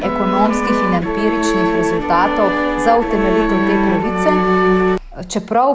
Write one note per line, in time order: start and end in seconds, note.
0.00 1.01 G#3
0.00 1.02 B3
0.00 1.00 B4
0.00 0.49 E5
0.49 0.99 D5
1.01 2.02 A3
1.01 1.97 E4
1.01 2.49 A4
1.01 2.00 C#5
1.97 3.02 B3
1.97 2.97 D4
1.97 3.00 D5
2.49 2.98 G#4
2.98 3.49 A3
2.98 4.00 E4
2.98 4.97 A4
2.98 4.01 C#5
3.49 3.99 G3
4.00 4.97 F#3
4.00 4.97 F#4
4.00 4.97 D5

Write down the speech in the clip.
ekonomskih in empiričnih rezultatov za utemeljitev te pravice. čeprav